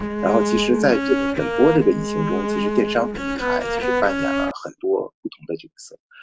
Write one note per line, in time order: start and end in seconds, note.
0.00 0.89 G#3
0.91 1.36 C#4
1.38 1.79 A#3
1.79 3.15 G#3
3.17 3.39 C#4
3.39 3.61 B3
3.61 3.81 A#3
3.81 4.04 B3
4.06 4.51 C#4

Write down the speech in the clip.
然后，其实在这个本波这个疫情中，其实电商平台其实扮演了很多不同的角色。